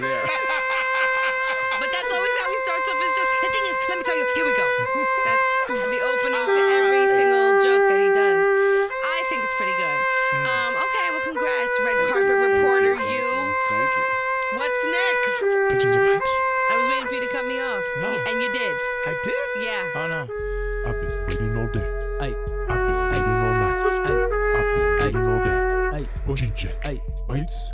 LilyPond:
\new Staff \with { instrumentName = "trumpet" } { \time 4/4 \tempo 4 = 74 c''2~ c''8 b'8 c''4~ | c''4 b'4 c''4 b'4 | g'2. c''4~ | c''2 b'4 g'4 |
c''2 b'4 g'4 | c''4 b'2.~ | b'4 gis'2. | fis'2 gis'4 fis'4 | }